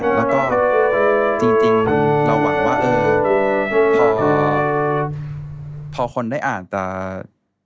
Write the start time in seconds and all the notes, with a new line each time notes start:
0.00 A#3 C#4 C#5 F#5
0.27 E5
0.49 B3 F#4 B4 D5
0.71 A3
0.92 G#3 E4
1.38 A3 A4 C#5
1.86 D3 D4 F#5
2.31 D4
2.55 C#4
2.77 B3 B4
3.02 A3
3.23 G3 E5
3.70 A3 C#4 A4
4.16 D3 F#4 D5